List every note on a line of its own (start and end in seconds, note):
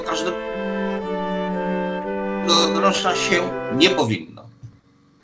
0.00 0.50 A3
0.00 1.02 E4
0.00 2.02 A4
0.00 1.01 C5
0.54 1.01 G3
1.01 2.01 F#3
1.01 3.02 D4
1.01 1.51 D5
1.52 2.02 C5
2.02 3.03 G3
2.02 4.01 G4
2.02 3.03 B4
3.02 4.01 C3
3.02 4.01 E4
3.02 3.50 A4
3.50 3.75 B4
3.76 4.01 C5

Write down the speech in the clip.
każdego grosza się nie powinno.